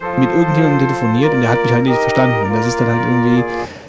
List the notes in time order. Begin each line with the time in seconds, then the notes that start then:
0.00 F3 F4 A4 C5
1.20 A#3 A#4 D5
1.83 D#3 G4 D#5
2.44 A#3 F4 D5
3.07 A#2
3.36 G#4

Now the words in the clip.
mit irgendjemandem telefoniert und der hat mich halt nicht verstanden. Und das ist dann halt irgendwie,